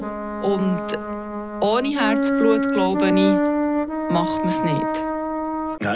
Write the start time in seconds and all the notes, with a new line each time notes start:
0.00 G#3
1.92 C#4
2.93 D4
3.87 D#4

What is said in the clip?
Und ohne Herzblut, glaube ich, macht man es nicht. Ja,